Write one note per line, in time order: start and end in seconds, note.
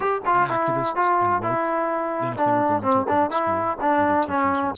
0.00 0.21 G4
0.25 0.49 F4
0.49 0.95 E4
0.95 1.42 F4
1.42 2.36 E4
2.36 2.82 D4
2.82 3.06 C4
3.08 3.30 D4
3.30 3.77 E4
3.80 4.28 D4
4.28 4.75 C#4